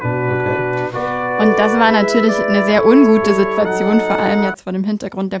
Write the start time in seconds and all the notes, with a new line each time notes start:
0.00 B2 D4 F#4 B4
0.92 B3 F#4 B4 D5
1.38 A3
1.83 G#3 E4 E5
2.28 D5
2.74 A3 A4 C#5
3.21 G3
3.63 F#3 D#4 F#5